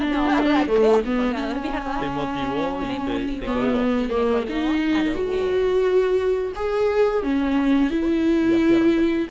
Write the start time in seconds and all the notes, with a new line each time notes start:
0.00 D4
0.67 A3
1.05 B3
1.35 C#4
3.46 B3
4.09 A#3
4.49 D#4
5.14 F#4
6.55 G#4
7.23 C#4
7.90 E4